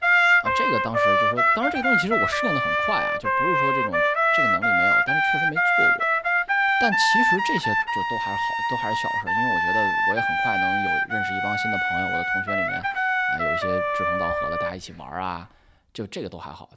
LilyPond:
\new Staff \with { instrumentName = "trumpet" } { \time 4/4 \tempo 4 = 130 f''4 c''4 d''4 e''8 f''16 g''16 | f''8 e''8 d''2 c''4~ | c''8 d''8 e''4 f''4 g''4 | f''4 e''8 f''8 g''4 a''4 |
ais''8 a''8 ais''2. | a''2 g''2 | fis''2. e''8 fis''16 g''16 | fis''4 e''8 d''2~ d''8 | }